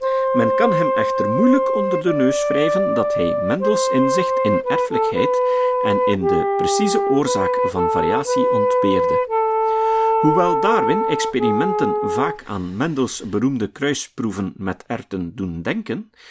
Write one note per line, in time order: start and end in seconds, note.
0.00 2.04 C5
2.04 3.59 D5
3.59 4.63 C5
4.63 4.88 B4
4.88 5.13 A4
5.13 6.16 B4
6.17 7.21 G4
7.23 7.72 B4
7.72 8.23 A4
8.24 9.26 B4
9.26 11.33 A4
11.35 12.38 G#4